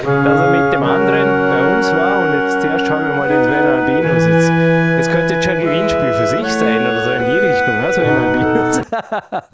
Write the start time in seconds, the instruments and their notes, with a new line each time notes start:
0.00 double bass C#3, saxophone C#4, clarinet G#4 F5
0.82 double bass F#3, clarinet A#4 F#5
3.22 double bass B3, saxophone D#4, clarinet B4
4.02 double bass E3, saxophone E4, clarinet G#5
5.62 double bass G#3, clarinet E5
6.40 double bass A3, clarinet C#5 F#5
7.19 double bass B3, clarinet B4
8.02 double bass B2, saxophone D#4
8.41 clarinet A4